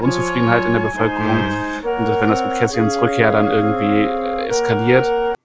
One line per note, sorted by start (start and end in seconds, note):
0.00 0.47 F3
0.00 0.90 F4
0.00 0.92 C#5
0.00 1.80 G#5
0.47 0.92 F#3
0.92 1.81 G#3
0.92 1.82 D#4
0.92 1.82 C5
1.81 2.25 A#3
1.81 2.70 A#4
1.81 5.35 C#5
1.81 2.73 F#5
2.25 2.70 C4
2.70 3.59 C#4
2.70 4.46 G#4
2.70 4.49 F5
3.59 4.48 C4
4.46 5.35 A#3
4.46 5.35 A#4
4.46 5.35 F#5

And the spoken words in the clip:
Unzufriedenheit in der Bevölkerung. Mhm. Und dass, wenn das mit Cassians Rückkehr dann irgendwie äh, eskaliert,